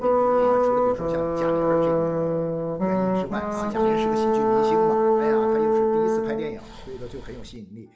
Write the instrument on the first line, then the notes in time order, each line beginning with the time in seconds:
bassoon
0.00 B3
0.97 E3
2.78 F#3
3.30 G#3
3.72 A3